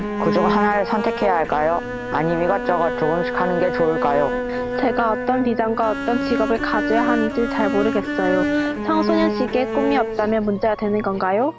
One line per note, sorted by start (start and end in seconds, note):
0.00 0.71 G#3
0.71 1.44 A#3
1.48 5.82 B3
5.82 6.55 C#4
6.58 7.30 D4
7.30 8.03 C#4
8.05 8.75 D4
8.75 9.48 G#3
9.50 10.23 A3